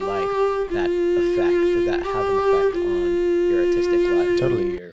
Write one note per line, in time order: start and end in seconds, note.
0.00 0.68 G4
0.70 2.04 F4
2.04 2.72 G4
2.73 4.78 F4